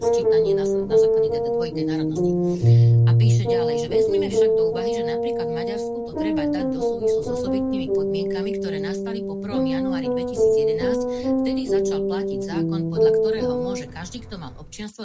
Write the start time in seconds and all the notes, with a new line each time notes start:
0.01 A#3
0.23 A3
0.44 G3
0.89 A3
1.29 A#3
1.71 D#3
2.15 F3
2.61 A#2
3.44 A#3
3.91 A3
4.08 G3
4.32 A3
4.71 A#3
6.15 D#4
6.36 D4
6.58 C4
6.79 A#3
7.00 A3
7.25 B3
7.45 C4
7.86 G3
9.52 C4
10.03 B3
10.36 A3
10.80 B3
11.23 C4
11.67 G3
12.51 E3
12.95 A3
13.39 B3